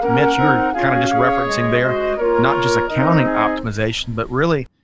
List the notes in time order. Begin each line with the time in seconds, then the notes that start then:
0.00 A#3 C#4 A#4 F#5
0.37 C4 D#4
0.73 C#4 F4 G#4 F5
0.91 F#4
1.10 G#4 C#5
1.46 G#3 D#5
1.81 F#4 C5
2.16 A#3 F4 A#4 C#5
2.87 D#4 D#5
2.94 C4
3.25 G#4